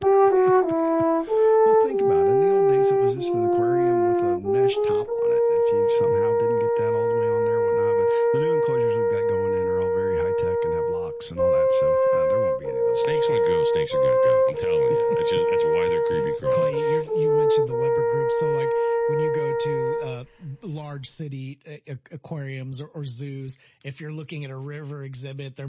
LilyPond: \new Staff \with { instrumentName = "horn" } { \time 4/4 \tempo 4 = 95 g'8 fis'8 e'4 a'4 g'4~ | g'4 f'2 g'8 gis'8 | ais'1~ | ais'1~ |
ais'2 c''2 | ais'2 c''4 ais'4~ | ais'2 c''8 ais'8 a'4 | ais'1 | }